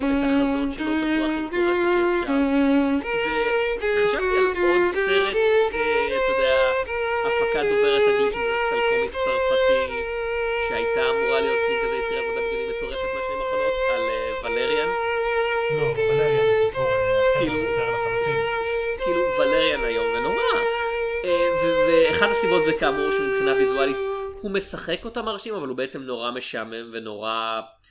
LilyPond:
\new Staff \with { instrumentName = "violin" } { \time 4/4 \tempo 4 = 79 cis'4 dis'4 f'4 cis'4 | ais'4 gis'8 fis'8 f'8 g'8 a'8 ais'8 | c''4 ais'4 gis'4 ais'4 | c''4 ais'2.~ |
ais'4 c''2 ais'4~ | ais'4 a'4 c''4 ais'4~ | ais'4 c''4 ais'2 | c''4 ais'4 g'2 | }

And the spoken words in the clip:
את החזון שלו בצורה הכי מטורפת שאפשר. וחשבתי על עוד סרט, אה, אתה יודע, הפקה דוברת אנגלית שמבוססת על קומיקס צרפתי, שהייתה אמורה להיות מין כזה יצירת מדע בדיוני מטורפת מהשנים האחרונות, על אה, ולריאן. לא, ולריאן זה סיפור אה, אחר כאילו- ומצער לחלוטין. ס- כאילו ולריאן איום ונורא. ו- ואחת הסיבות זה כאמור שמבחינה ויזואלית הוא משחק אותה מרשים אבל הוא בעצם נורא משעמם ונורא,